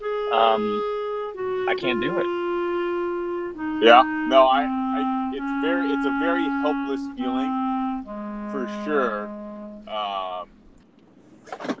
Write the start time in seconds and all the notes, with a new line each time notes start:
0.00 G#4
1.34 F#4
1.80 F4
3.54 D#4
4.50 C4
5.35 C#4
7.15 C4
8.03 G#3